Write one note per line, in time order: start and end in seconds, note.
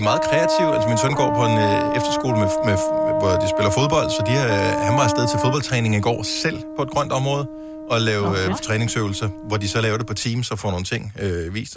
0.00 1.11 D#4
1.15 2.25 D4
2.25 4.46 D#4
4.46 5.57 D4
5.57 10.25 D#4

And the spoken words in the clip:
meget kreative. Altså min søn går på en efterskole, med, med, med, hvor de spiller fodbold, så de, han var afsted til fodboldtræning i går selv på et grønt område, og lave Okay. øh, træningsøvelser, hvor de så laver det på Teams og får nogle ting øh, vist